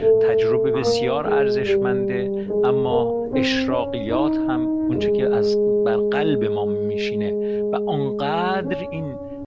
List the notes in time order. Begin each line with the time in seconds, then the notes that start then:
0.00 A3
0.81 A#3
1.24 G#3
1.65 G3
2.48 G#3
2.89 A#3
3.32 C4
3.68 C#4
4.10 D#4
4.96 G#3
8.64 C#4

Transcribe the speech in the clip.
تجربه بسیار ارزشمنده اما اشراقیات هم اونچه که از بر قلب ما میشینه و آنقدر این